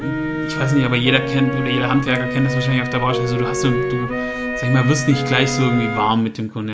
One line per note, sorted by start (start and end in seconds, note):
0.00 1.03 D#3
0.00 1.03 D#4
0.00 5.08 F#4
0.00 1.02 A#4
1.03 2.05 A#3
1.03 2.05 C#4
1.03 2.05 C#5
2.05 3.07 B3
2.05 3.08 B3
2.05 3.07 D#5
3.08 4.07 F#3
3.08 4.07 A#3
3.08 4.10 C#5
4.07 6.10 B3
4.07 5.09 B3
4.07 5.10 D#5
5.08 6.11 G#3
5.08 6.10 G#4
5.08 6.12 F5